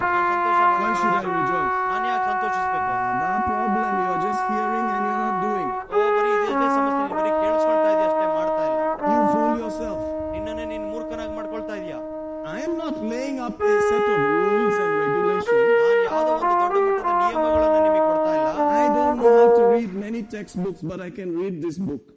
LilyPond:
\new Staff \with { instrumentName = "trombone" } { \time 4/4 \tempo 4 = 97 f'2 fis'2~ | fis'1~ | fis'4. gis'4 cis'4 dis'8~ | dis'2~ dis'8 d'4 dis'8~ |
dis'1~ | dis'2 gis'2~ | gis'4 ais'4 dis'8 f'8 g'8 f'8 | dis'2 d'4 ais4 | }